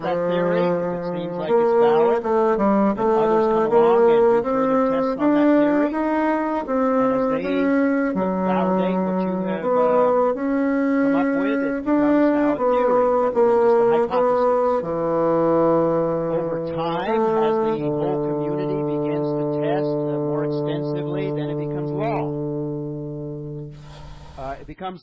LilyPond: \new Staff \with { instrumentName = "bassoon" } { \time 4/4 \tempo 4 = 81 f2 ais4 a8 g8 | a4 ais4 c'4 d'4 | dis'4 c'4 cis'4 fis4~ | fis4 b4 cis'2 |
d'4 b4 ais4 b4 | e2. a4 | d1~ | d1 | }